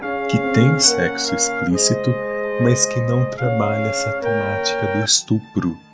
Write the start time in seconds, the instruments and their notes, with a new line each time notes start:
0.00 tuba C#4, trombone C#4, horn G#4, trumpet F5
0.41 tuba C4
0.83 tuba A#3, horn A#4, trumpet F#5
1.27 trumpet F5
1.68 tuba G#3, trombone G#4, horn C5, trumpet D#5
3.37 tuba C#4, horn C#5, trumpet F5
4.21 tuba A#3, trombone A#4, trumpet G5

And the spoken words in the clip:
que têm sexo explícito, mas que não trabalha essa temática do estupro.